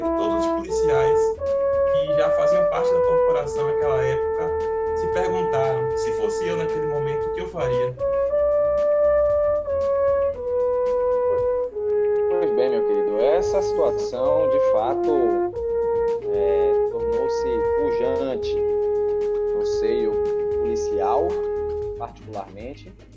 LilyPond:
\new Staff \with { instrumentName = "horn" } { \time 4/4 \tempo 4 = 87 e'4 a'4 cis''4 d''4 | b'4 a'2.~ | a'2. b'8 cis''8 | d''2 cis''4 b'4~ |
b'4 gis'2.~ | gis'8 c''4 f'4 ais'4 gis'8~ | gis'8 ais'2 gis'4.~ | gis'1 | }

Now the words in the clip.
que todos os policiais que já faziam parte da corporação naquela época se perguntaram: se fosse eu naquele momento, o que eu faria? Pois bem, meu querido, essa situação de fato é, tornou-se pujante no seio policial, particularmente,